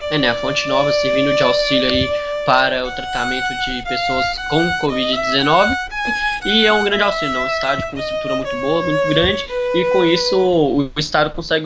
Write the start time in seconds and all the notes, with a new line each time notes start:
0.00 D5
2.84 F#5
3.85 F5
4.36 F#5
4.89 D#5
5.14 E5
5.38 F#5
5.90 G#5
6.41 F#5
6.90 E5
7.96 D#5
8.44 C#5
9.48 B4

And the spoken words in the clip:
é, né, a fonte nova servindo de auxílio aí para o tratamento de pessoas com Covid-19 e é um grande auxílio, não? um estádio com uma estrutura muito boa, muito grande e com isso o estado consegue